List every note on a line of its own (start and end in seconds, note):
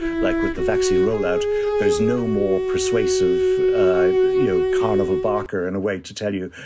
0.00 0.55 E4
0.56 1.10 F#4
1.11 2.17 G#4
2.17 5.44 F#4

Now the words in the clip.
like with the vaccine rollout, there's no more persuasive, uh, you know, carnival barker in a way to tell you